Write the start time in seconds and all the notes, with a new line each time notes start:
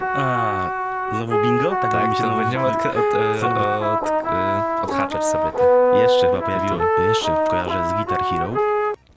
0.00 F#4
1.30 G#4
1.70 F#4
2.54 E4
2.95 G#4
3.41 F#4
3.81 E4
4.03 D#4
4.24 E4
4.90 C#4
5.10 D#4
5.56 B3
6.39 E4
6.78 A4
7.23 D#4
7.68 E4
8.07 F#4
8.54 G#4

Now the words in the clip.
A, znowu bingo? Tak, Tak, będziemy się to znowu... będziemy od, od, e, znowu- od, e, odhaczać sobie te. Jeszcze chyba pojawiło, Tytuły. jeszcze kojarzę z Guitar Hero